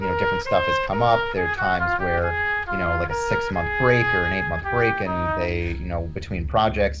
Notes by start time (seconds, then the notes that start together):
0.00 A#4
0.45 C5
0.91 A#4
1.36 G#4
1.57 F#4
1.78 F4
1.98 G4
2.22 G#4
2.66 F4
3.09 A#4
3.54 G#4
4.63 G4
5.04 D#4